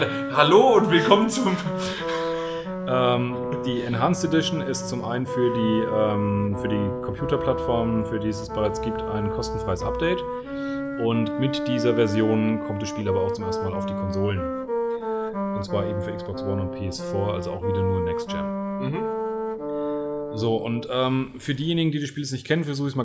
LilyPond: \new Staff \with { instrumentName = "bassoon" } { \time 4/4 \tempo 4 = 92 cis'8 b8 a4 gis8 fis8 e4 | fis4 b,4 fis2 | b2 b,4 e4~ | e4 a2 b4 |
cis'4 d'2. | ais8 a8 g4 c'8 ais8 a8 g8 | f4 c4 f4 ais4 | g4 a4 d2 | }